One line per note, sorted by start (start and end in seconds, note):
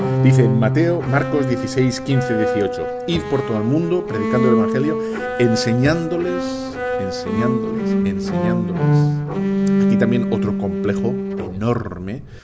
0.00 1.03 C3
1.06 2.09 C4
2.09 3.12 B3
3.12 4.11 G#3
4.11 5.15 A3
5.18 6.21 B3
6.22 6.74 C4
6.74 7.26 B3
7.26 7.77 A3
7.77 8.29 G3
8.31 8.77 F3
8.77 9.29 D3
9.32 11.39 G3